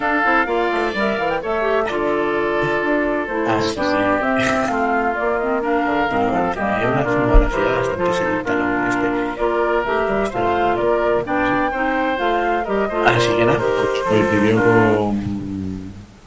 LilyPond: <<
  \new Staff \with { instrumentName = "flute" } { \time 4/4 \tempo 4 = 128 f''2 e''8 f''16 g''16 e''4 | d''2. c''4 | d''4 e''4 f''4 d''8 dis''8 | f''2 dis''4 d''4 |
c''2 ais'2 | d''4 e''4 f''4 d''4 | g''2 f''4 dis''4 | d''4 c''2 ais'4 | }
  \new Staff \with { instrumentName = "oboe" } { \time 4/4 a'4 d''2 cis''4 | a'1 | g'2 f'2 | ais'4. a'8 g'4 f'8 ais'8~ |
ais'4 a'4 f'2 | ais'2 c''4 ais'4 | d''4 c''2 ais'8 c''8~ | c''8 ais'4. a'4 f'4 | }
  \new Staff \with { instrumentName = "clarinet" } { \time 4/4 d'8 e'8 f'4 ais'4 a'8 g'8 | f'2. e'4 | d'4 c'2 ais8 c'8 | d'4 c'4 ais8 c'8 d'4 |
g'4 f'8 dis'8 d'2 | f'4 g'4 f'2 | d'4 dis'4 f'4 g'8 f'8~ | f'4 g'4 f'8 dis'8 d'4 | }
  \new Staff \with { instrumentName = "bassoon" } { \time 4/4 d'8 c'8 ais8 a8 g8 e8 a4 | d2 d'4 a4 | b4 c'4 a4 ais4~ | ais8 d8 dis8 f8 g8 a8 ais4 |
e4 f4 ais,2 | ais4 a8 g8 a4 ais4 | b4 c'4 a4 g8 a8 | ais4 dis4 f4 ais,4 | }
>>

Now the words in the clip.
Eh, así que. tiene, una- tiene una filmografía bastante selecta el hombre este. ¿Y por qué estoy hablando de él? No, no sé. Así que nada. Porque coincidió con.